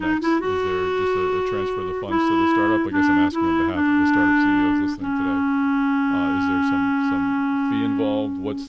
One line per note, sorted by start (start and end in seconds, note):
0.00 0.20 D#4
0.21 0.40 E4
0.40 2.06 F#4
2.08 2.89 E4
2.89 3.30 D4
3.31 3.72 E4
3.72 4.97 D4
4.99 8.67 C#4